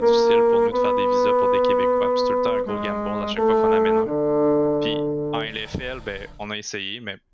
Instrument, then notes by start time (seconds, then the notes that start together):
bassoon
0.00 A#3
0.70 B3
2.65 G#3
3.35 A3
4.04 D3